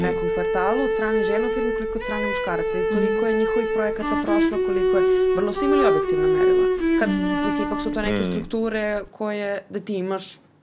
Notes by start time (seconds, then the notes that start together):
0.00 A4
2.01 B4
2.48 A4
4.01 D4
4.26 E4
4.51 F#4
5.54 G4
6.03 F#4
6.79 E4
7.05 D4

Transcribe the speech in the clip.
nekom kvartalu od strane žena u firmi, koliko od strane muškaraca i koliko mm. je njihovih projekata prošlo, koliko je... Vrlo su imali objektivna merila. Kad, mm. mislim, ipak su to neke mm. strukture koje, da ti imaš